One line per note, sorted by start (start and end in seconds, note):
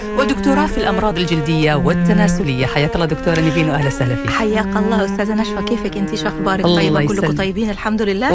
0.00 0.34 G#3
0.34 0.69 G3
0.69 1.03 A3
1.03 1.72 A#3
1.72 2.40 F3
2.40 3.09 A#3
3.10 3.79 C4
3.83 4.50 C#4
4.50 5.18 G3
5.18 5.87 G#3
5.87 6.55 D#3
6.56 7.25 G#2